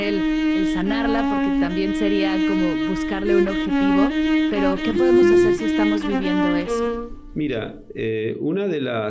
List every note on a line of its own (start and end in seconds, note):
0.00 0.85 D#4
0.85 1.69 C#4
1.69 3.25 D#4
3.25 3.46 F4
3.48 3.68 D#4
3.68 4.09 C#4
4.09 4.52 D#4
4.54 4.75 C#4
4.77 4.94 D#4
4.94 5.58 F4
5.59 6.01 D#4
6.01 6.10 D4
6.10 6.20 C4
6.22 6.65 D4
6.66 7.08 A#3